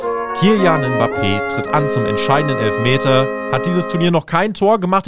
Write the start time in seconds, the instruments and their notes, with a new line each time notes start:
0.00 tuba A#3, trombone F4, horn A#4, trumpet C#5
0.28 trombone F#4
0.56 tuba C4, trombone F4, horn G#4, trumpet D#5
0.83 trombone D#4
1.11 trombone C#4, tuba C#4, trumpet F5
1.64 tuba G#3, trombone C4, trumpet D#5